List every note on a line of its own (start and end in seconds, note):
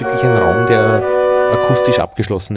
0.00 1.00 A#3
0.00 2.02 F#4
0.00 1.00 C#5
0.00 1.00 F#5
1.00 2.01 B3
1.00 2.02 B4
1.00 2.01 D5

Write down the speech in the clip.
wirklich ein Raum, der akustisch abgeschlossen